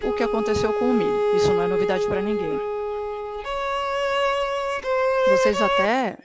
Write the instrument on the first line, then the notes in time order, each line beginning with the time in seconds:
violin
0.01 G#4
3.44 C#5
4.83 C5
5.52 C#5